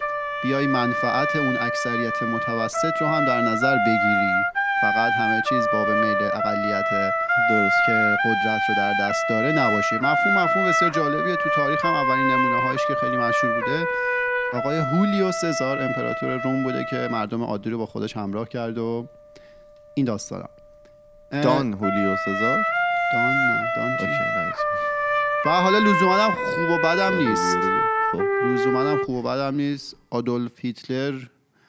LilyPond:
\new Staff \with { instrumentName = "trumpet" } { \time 4/4 \tempo 4 = 66 d''2. e''4 | f''4 g''4 d''4 e''4 | f''4 g''4 e''4 f''8 e''8 | d''4 c''4 d''4 b'4 |
e''2. d''4~ | d''1 | e''4 f''4 e''4 d''4 | c''4 b'4 a'4 g'4 | }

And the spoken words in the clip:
بیای منفعت اون اکثریت متوسط رو هم در نظر بگیری. فقط همه چیز باب میل اقلیت درست. که قدرت رو در دست داره نباشه. مفهوم مفهوم بسیار جالبیه. تو تاریخ هم اولین نمونه هایش که خیلی مشهور بوده. آقای هولیو سزار امپراتور روم بوده که مردم عادی رو با خودش همراه کرد و این داستانا اه، دان هولیو سزار دان نه دان چی؟ اوکی نه. و حالا لزوما هم خوب و بدم نیست. خب لزوما هم خوب و بدم نیست آدولف هیتلر